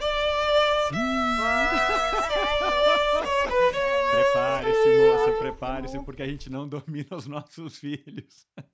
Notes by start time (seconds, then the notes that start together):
0.00 D5
0.93 E5
2.29 D5
3.24 C#5
3.50 B4
3.73 C#5
4.61 A4